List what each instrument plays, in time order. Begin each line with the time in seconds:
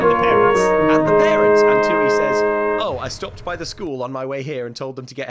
0.00 tuba A#3, trombone F4, horn A#4, trumpet C#5
0.29 tuba G#3
0.53 tuba F#3, trombone D#4
0.78 tuba D#3
1.05 tuba G#3, horn G#4, trumpet C5